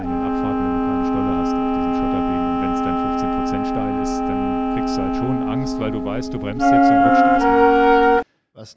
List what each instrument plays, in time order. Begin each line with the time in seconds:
0.00 bassoon G#3, clarinet C4, oboe G#4, flute D#5
6.56 clarinet C#4, bassoon C#4, flute F5
7.01 bassoon C4
7.38 bassoon A#3, oboe A#4, flute F#5